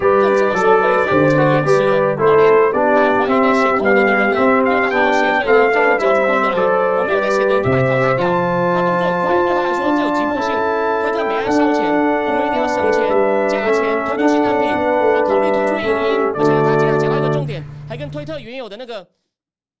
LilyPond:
<<
  \new Staff \with { instrumentName = "trumpet" } { \time 4/4 \tempo 4 = 110 d''1 | c''4 d''4 e''4 f''4 | e''8 f''8 g''4 f''4 e''4 | d''2 e''4 a''4~ |
a''1~ | a''8 g''8 fis''2. | e''2 fis''2 | e''2 d''2 | }
  \new Staff \with { instrumentName = "horn" } { \time 4/4 b'4 a'8 b'8 c''4 b'4 | a'4 g'2.~ | g'2 a'8 b'8 c''4~ | c''4 b'4 c''2~ |
c''2 d''4 a'4~ | a'2. b'4~ | b'4 a'2 b'4~ | b'4 a'8 g'8 fis'2 | }
  \new Staff \with { instrumentName = "trombone" } { \time 4/4 g'4 a'4 g'8 fis'8 g'4 | e'4 d'4 c'4 g4 | c'4 d'4 c'8 d'8 e'8 c'8 | a'4 g'2 f'4~ |
f'2. e'4~ | e'4 d'2.~ | d'4 cis'4 d'2~ | d'4 cis'4 a2 | }
  \new Staff \with { instrumentName = "tuba" } { \time 4/4 g4 fis4 d4 g4 | a4 b4 c'4 b4 | c'4 b4 a4 g4 | fis4 g4 c4 f4~ |
f4 f'4 d'4 cis'4~ | cis'4 d'4. cis'8 b8 a8 | g4 a4 d'8 cis'8 b8 a8 | g4 a4 d2 | }
>>